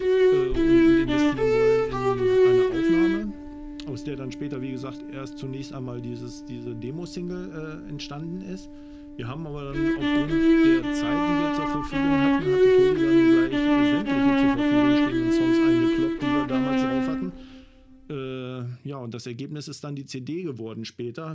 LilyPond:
\new Staff \with { instrumentName = "viola" } { \time 4/4 \tempo 4 = 111 fis'4 e'4 d'8 a'4 g'8 | fis'4 e'4 d'2~ | d'1~ | d'1~ |
d'2 e'8 d'8 e'4 | d'2 cis'4 fis'4 | e'4 d'4 cis'4 d'4 | e'2 d'8 c'4. | }